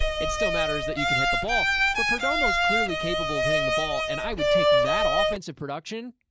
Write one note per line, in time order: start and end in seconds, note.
0.00 0.96 D#5
0.96 1.44 F5
1.48 1.94 G5
1.94 2.19 G#5
2.19 2.88 F5
2.88 4.33 D#5
4.38 4.85 D5
4.85 5.33 D#5